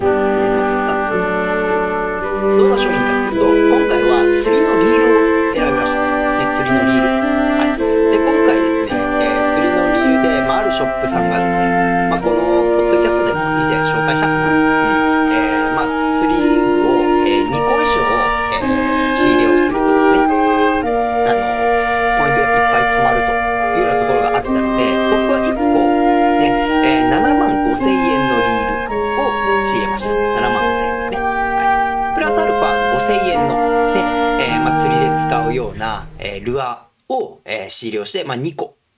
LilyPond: <<
  \new Staff \with { instrumentName = "flute" } { \time 4/4 \tempo 4 = 54 g'4 a'4 b'2 | c''4 d''4 e''4 c''4 | d''4 e''4 f''4 d''4 | g''2~ g''16 gis''8 ais''4~ ais''16~ |
ais''8. gis''4 g''4 f''4~ f''16~ | f''2 dis''4 f''4 | g''4 gis''4 ais''4 gis''4 | g''4 f''2 g''4 | }
  \new Staff \with { instrumentName = "oboe" } { \time 4/4 d'2~ d'8 g'8 b'4 | a'4 g'2 a'4 | g'2 a'4 ais'4~ | ais'2.~ ais'8. d''16~ |
d''8. c''4 ais'8 c''8 d''4~ d''16~ | d''2 c''4 ais'4~ | ais'4 c''4 cis''4 c''4 | g'4 c''4 ais'2 | }
  \new Staff \with { instrumentName = "viola" } { \time 4/4 b4 a4 g8 b8 e'8 f'8 | e'4 d'4 c'8 d'8 e'4 | d'4 c'2 f'4 | dis'2~ dis'8. f'4 ais'16~ |
ais'8. dis'8 f'8 g'8 gis'8 ais'4~ ais'16~ | ais'4~ ais'16 gis'8. g'4 f'4 | dis'1~ | dis'2 d'4 ais4 | }
  \new Staff \with { instrumentName = "tuba" } { \time 4/4 g4 fis4 g4 gis4 | a4 b4 c'4 a4 | b4 c'4 f4 ais4 | dis4 dis'4.~ dis'16 d'4 ais16~ |
ais8. c'8 d'8 dis'4 ais4~ ais16~ | ais2 c'4 d'4 | dis'8 d'8 c'8 ais8 gis8 g8 gis8 ais8~ | ais4 gis4 ais4 dis4 | }
>>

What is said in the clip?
ね、もう買ったんですよ、買った。うん。どんな商品かっていうと、今回は釣りのリールを選びました。ね、釣りのリール。はい。で、今回ですね、えー釣りのリールで、まあ、あるショップさんがですね、まあ、このポッドキャストでも以前紹介したかな。うん。えーまあ、釣り具を、えー2個以上、えー仕入れをするとですね、あのポイントがいっぱい貯まると いうようなところがあったので、僕は1個、ね、えー7万5千円のリール を仕入れました。7万5千円ですね。はい。プラスアルファ5千円の、ね、えーまあ、釣りで使うような、えールアーを、えー仕入れをして、まあ、2個、